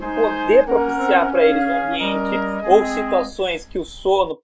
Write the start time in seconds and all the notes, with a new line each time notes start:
0.00 G#3 D#4 C5 G#5
0.64 A#3 C#4 A#4 F#5
0.97 C4
1.32 C#4 G#4 F5
1.98 G3 A#4 D#5
2.62 G#3 C4 G#4